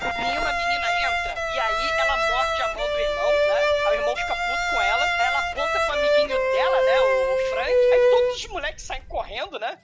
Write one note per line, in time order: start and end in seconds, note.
0.00 1.35 F5
1.35 2.74 E5
2.77 4.15 D5
4.15 5.54 F5
5.57 5.91 E5
5.92 6.27 D5
6.28 7.66 C5
7.66 8.36 B4